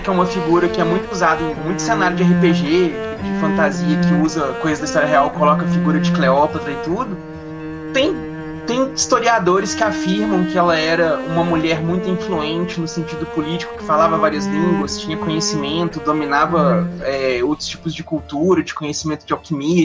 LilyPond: \new Staff \with { instrumentName = "cello" } { \time 4/4 \tempo 4 = 113 ais4 a4 ais4 dis4 | f4 ais8 a8 g4 f4 | ais4 c'4 f2 | ais4 dis2.~ |
dis2 dis'2 | c'2 a2 | ais2 gis4 g4 | gis2 ais4 f4 | }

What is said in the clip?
Que é uma figura que é muito usada em muito cenário de RPG, de, fantasia, que usa coisas da história real, coloca a figura de Cleópatra e tudo. Tem tem historiadores que afirmam que ela era uma mulher muito influente no sentido político, que falava várias línguas, tinha conhecimento, dominava é, outros tipos de cultura, de conhecimento de alquimia